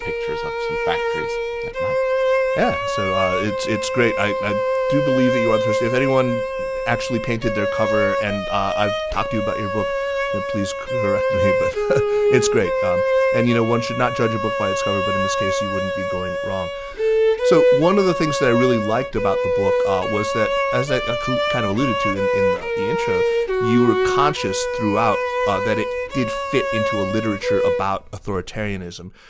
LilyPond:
\new Staff \with { instrumentName = "violin" } { \time 4/4 \tempo 4 = 69 ais'2 c''4 cis''4 | c''1~ | c''8 cis''4 dis''4 cis''4.~ | cis''8 c''4 gis'4 c''4 cis''8~ |
cis''2.~ cis''8 a'8 | b'8 cis''4. b'4 cis''4 | d''4 cis''8 b'8 ais'4 fis'4 | b'2 cis''4. b'8 | }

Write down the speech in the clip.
pictures of some factories at night. Yeah, so uh, it's it's great. I, I do believe that you are the first. If anyone actually painted their cover, and uh, I've talked to you about your book, please correct me, but it's great. Um, and you know, one should not judge a book by its cover, but in this case, you wouldn't be going wrong. So one of the things that I really liked about the book uh, was that, as I kind of alluded to in, in the, the intro, you were conscious throughout uh, that it did fit into a literature about authoritarianism.